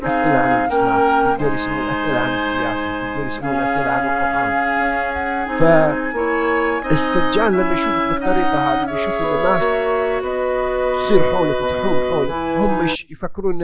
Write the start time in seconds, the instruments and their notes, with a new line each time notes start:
0.00 bassoon C4, clarinet D#4, oboe G#4, flute F5
0.69 bassoon A#3, clarinet C#4, oboe A#4, flute G5
1.37 bassoon G#3, clarinet D#4, oboe C5, flute G#5
3.40 bassoon C#3, clarinet C#4, oboe G#4, flute F5
4.78 bassoon C#4
5.13 flute F#5
5.45 bassoon C4, clarinet D#4, flute G#5
6.12 bassoon A#3, clarinet E4, oboe C#5
6.82 bassoon C4, clarinet D#4, oboe D#5
7.51 bassoon C#4, clarinet E4, oboe E5
8.18 clarinet D#4, oboe D#5, flute F#5
8.86 clarinet G#4, oboe C#5, flute E5
9.21 bassoon B3
9.55 bassoon A#3, clarinet F#4
10.21 bassoon B3, oboe B4, flute D#5
11.58 bassoon B2
12.26 bassoon E3, clarinet E4, flute G#5
12.65 clarinet D#4